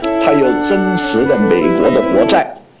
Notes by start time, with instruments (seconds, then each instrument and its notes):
0.00 tuba C#4, viola E4, saxophone A4, clarinet E5
0.40 tuba D4, viola D4, clarinet F#5
1.00 tuba C#4
1.22 tuba B3, saxophone B4
1.39 tuba A3
1.60 tuba G3, viola E4, clarinet E5
1.81 viola D#4
2.01 tuba C4, viola E4
2.18 saxophone A4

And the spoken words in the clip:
它有真实的美国的国债。